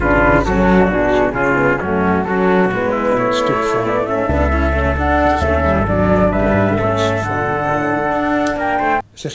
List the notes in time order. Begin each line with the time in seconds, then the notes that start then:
0.00 C#3 D4 F4 B4
0.44 F#3 C#4 F#4 A4
0.90 B2 D4 G#4
1.32 C#3 C#4 F4
1.55 B3
1.80 F#2 A3 C#4 F#4
2.24 F#3 C#4 F#4 A4
2.72 G#3 B3 B4
2.91 E4
3.17 A3 C#5
3.60 A3
3.84 B3 D5
4.05 C#4 A4 E5
4.28 B3 D4
4.49 C#4 E4
4.72 A3 C#4
4.96 D4 F#5
5.39 A3 C#4 E5
5.64 G3
5.87 F#3 D4 D5
6.31 G3 B4 E5
6.77 A3 C#4 A4
7.22 D3 D4 F#5
8.11 D4
8.56 A#3 A#4 G5
8.78 A3 C5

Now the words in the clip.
ik denk niet heel gauw dat je een stuk van, wat is het, Block Boys van Zeg